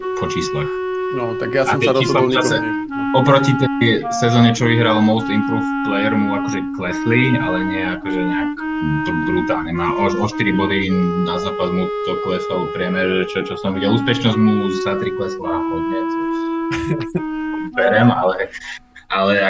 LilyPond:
\new Staff \with { instrumentName = "clarinet" } { \time 4/4 \tempo 4 = 105 fis'2.~ fis'8 f'8 | dis'4 cis'2 ais4 | dis'4 cis'2. | dis'2 d'4 dis'4~ |
dis'4 f'4 dis'4 gis'4~ | gis'1 | cis'4 fis'2 e'4~ | e'2 dis'4 b4 | }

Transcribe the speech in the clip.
po číslach. No, tak ja som sa rozhodol nikoho. No. Oproti tej sezóne, čo vyhral Most Improved Player, mu akože klesli, ale nie akože nejak br- brutálne. Má o, o 4 body na zápas mu to klesol priemer, čo, čo som videl. Úspešnosť mu za 3 klesla hodne, co berem, ale, ale